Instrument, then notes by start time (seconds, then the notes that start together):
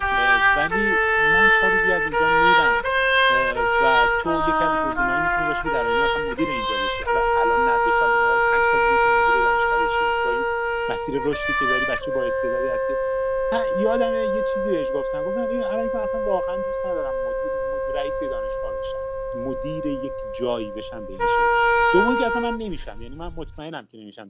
oboe
0.00 G4
0.70 A4
2.12 A#4
2.83 C5
3.55 A#4
4.24 D#4
4.95 F4
5.64 A#4
6.37 C5
7.06 A#4
11.32 D5
12.00 C5
21.19 A#4